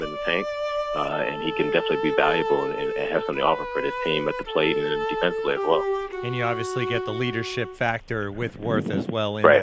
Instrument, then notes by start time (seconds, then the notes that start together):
violin
0.00 D5
1.10 A4
3.33 B4
4.45 A4
5.55 G4
6.11 F#4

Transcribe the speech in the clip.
in the tank, uh, and he can definitely be valuable and, and have something to offer for this team at the plate and defensively as well. And you obviously get the leadership factor with Werth as well in right.